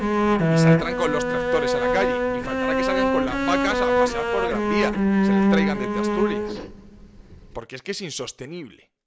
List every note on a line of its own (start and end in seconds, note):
0.00 0.40 G#3
0.40 0.80 E3
0.80 2.44 B3
2.44 3.27 C4
3.31 3.69 C#4
3.69 4.09 B3
4.09 4.51 A#3
4.52 4.93 G#3
4.95 5.73 G3
5.73 6.55 G#3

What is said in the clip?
Y saldrán con los tractores a la calle. Y faltará que salgan con las vacas a pasear por Gran Vía. Se las traigan desde Asturias. Porque es que es insostenible.